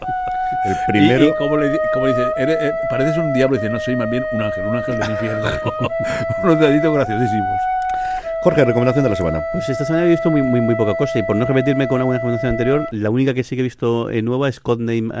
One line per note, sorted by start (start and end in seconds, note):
0.00 1.16 F#5
1.16 2.33 D#5
2.33 3.51 E5
3.52 5.87 D#5
5.87 7.03 E5
7.03 8.21 F#5
8.22 12.91 E5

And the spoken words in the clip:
el primero. Y, y como, le, como dice, "Eres- eh, pareces un diablo, y dice, no, soy más bien un ángel, un ángel del infierno. Unos detallitos graciosísimos. Jorge, recomendación de la semana. Pues esta semana he visto muy, muy, muy poca cosa y por no repetirme con una buena recomendación anterior, la única que sí que he visto eh, nueva es Codename